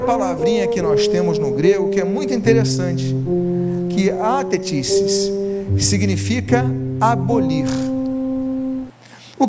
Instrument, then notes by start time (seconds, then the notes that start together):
tuba
0.00 C4
0.39 A#3
0.81 G#3
1.61 G3
2.44 C3
3.25 F3
4.06 F#3
4.87 G3
5.67 G2
6.48 C3
7.28 C4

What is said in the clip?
palavrinha que nós temos no grego que é muito interessante, que atetices significa abolir. O